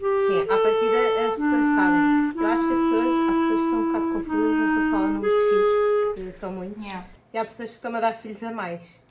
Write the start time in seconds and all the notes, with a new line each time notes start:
0.00 G4
0.46 A4
1.37 D4
2.34 E4
4.25 D#4
5.20 G#4